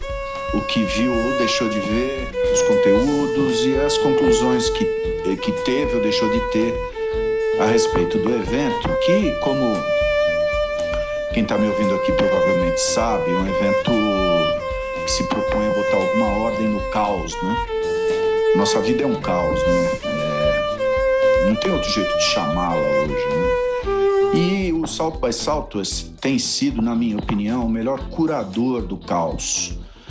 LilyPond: \new Staff \with { instrumentName = "violin" } { \time 4/4 \tempo 4 = 78 cis''2. b'4 | a'2. b'4~ | b'4 a'2 ais'8 c''8 | d''2. c''4~ |
c''4 b'8 c''8 d''4 c''4~ | c''2~ c''8 ais'8 a'4~ | a'4 c''4 d''4 c''4 | d''4. c''8 b'4 g'4 | }